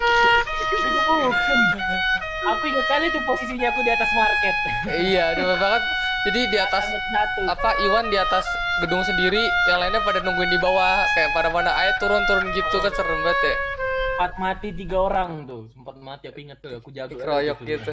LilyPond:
\new Staff \with { instrumentName = "oboe" } { \time 4/4 \tempo 4 = 135 ais'4 dis''2 f''4 | fis''4 dis''2. | gis''2. fis''4~ | fis''1~ |
fis''4 cis''4 dis''4 f''4 | fis''4 f''4 dis''4 fis''4 | gis''2 fis''4 f''4 | dis''4 cis''2 c''4 | }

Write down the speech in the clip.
digebukin aku ingat kali itu posisinya aku di atas market iya, demen banget. Jadi di atas satu apa Iwan di atas gedung sendiri, yang lainnya pada nungguin di bawah kayak pada mana ayo turun-turun gitu kan serem banget ya. sempat mati tiga orang tuh sempat mati aku ingat tuh aku jago gitu.